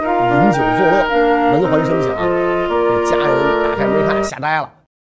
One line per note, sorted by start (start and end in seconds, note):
0.00 0.27 D#4
0.00 0.54 F4
0.00 2.16 A#4
0.00 0.52 F5
0.29 0.55 D4
0.52 1.08 D#4
0.52 1.10 D#4
0.52 1.06 G5
1.08 1.61 A#3
1.08 1.60 D4
1.08 1.62 F5
1.60 2.14 C4
1.60 1.87 D#4
1.60 2.69 D#5
1.88 2.15 G4
2.16 2.68 F3
2.16 3.75 F4
2.16 2.68 A4
2.68 3.22 A#3
2.68 4.29 A#4
2.68 3.76 D5
3.23 3.76 A3
3.75 4.29 G3
3.75 4.29 G4
3.75 4.30 D#5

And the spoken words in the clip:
饮酒作乐，门环声响，这家人打开门一看，吓呆了。